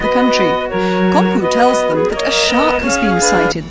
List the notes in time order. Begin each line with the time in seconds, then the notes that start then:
0.00 B3 F#4 B4 D#5
0.69 F#3 A#4 C#5
1.37 B3 B4 D#5
1.94 G#4
2.10 A#3 A#4 C#5 D#5
2.47 B3 D#5
2.80 C#4 G#4 C#5 F5
3.20 D4 B4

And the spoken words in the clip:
the country. Kompu tells them that a shark has been sighted